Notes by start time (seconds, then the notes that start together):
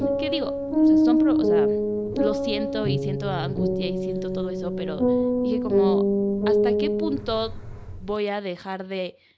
0.00 C#4
0.72 D#4
1.40 G#3
2.16 C#4
2.84 C#3
3.57 F#3
4.99 B3
5.69 G3
6.41 G#3